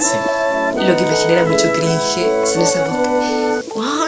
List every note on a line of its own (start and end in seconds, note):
0.00 0.73 C#4
0.00 0.74 E4
0.00 0.72 C#5
0.00 0.72 A5
0.72 1.08 B3
0.72 1.47 D#4
0.72 2.16 B4
0.72 1.46 F#5
1.08 1.44 A3
1.46 2.18 G#3
1.46 2.55 E4
1.46 1.82 E5
1.85 3.61 F#5
2.18 2.89 A3
2.18 2.90 C#5
2.55 2.73 D4
2.73 2.88 C#4
2.88 3.61 B3
2.88 3.60 D4
2.88 3.27 B4
3.27 3.61 A4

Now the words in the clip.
Sí. Lo que me genera mucho cringe son esas bosques. Wow,